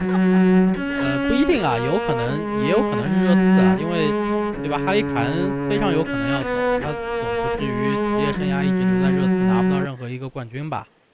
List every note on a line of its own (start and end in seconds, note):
0.00 0.74 F#3
0.76 1.52 C#4
1.54 2.28 A#3
2.28 3.04 G#3
3.04 3.77 F#3
3.77 4.53 G#3
4.55 6.06 C#3
6.06 6.42 C#4
6.42 6.80 B3
6.84 7.58 A#3
7.58 8.34 G#3
8.35 9.86 F#3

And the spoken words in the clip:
嗯呃，不一定啊，有可能，也有可能是热刺啊，因为，对吧？哈里凯恩非常有可能要走，他总不至于职业生涯一直留在热刺，拿不到任何一个冠军吧，